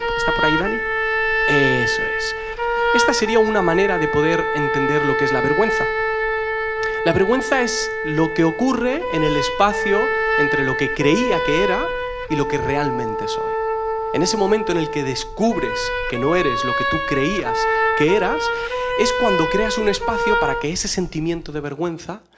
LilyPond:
\new Staff \with { instrumentName = "oboe" } { \time 4/4 \tempo 4 = 93 ais'4 a'2. | ais'4 a'2.~ | a'1~ | a'2 b'4 a'4~ |
a'4 b'2 a'4~ | a'1 | b'4 cis''2 a'4 | ais'4 b'2 ais'4 | }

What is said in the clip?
está por ahí, Dani. Eso es. Esta sería una manera de poder entender lo que es la vergüenza. La vergüenza es lo que ocurre en el espacio entre lo que creía que era y lo que realmente soy. En ese momento en el que descubres que no eres lo que tú creías que eras, es cuando creas un espacio para que ese sentimiento de vergüenza